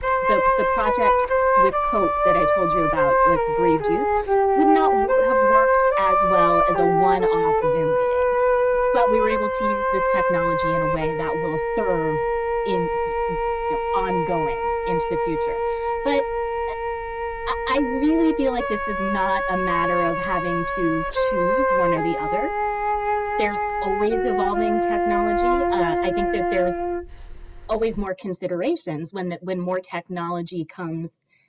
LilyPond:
\new Staff \with { instrumentName = "flute" } { \time 4/4 \tempo 4 = 71 c''4 b'8 c''8 d''4. c''8 | ais'8 gis'8 g'4 c''4 d''4 | g'8 a'8 b'2 c''4~ | c''4 ais'2.~ |
ais'1~ | ais'2 cis''2~ | cis''4 c''4 gis'2~ | gis'8 fis'8 f'2. | }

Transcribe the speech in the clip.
the the project with COPE that i told you about with the bereaved youth would not have worked as well as a one-off zoom reading. But we were able to use this technology in a way that will serve in you know ongoing into the future. But I- really feel like this is not a matter of having to choose one or the other. There's always evolving technology. Uh, I think that there's always more considerations when that when more technology comes